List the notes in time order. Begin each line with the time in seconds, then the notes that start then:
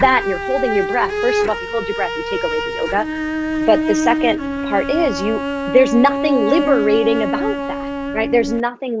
0.00 G4
1.09 G#4
1.47 A#4
2.94 D#4
4.38 C#4